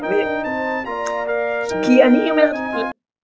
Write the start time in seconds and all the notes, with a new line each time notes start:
0.00 D#4 A#4 G5
0.23 D4
0.43 C4 C5 A5
0.85 A#3 F4 D5 A#5
1.26 A#4 F5
1.69 D#4 D#5 G5
2.33 D4
2.52 C4 D#4 G#5
2.72 F4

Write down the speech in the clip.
ו... כי אני אומרת,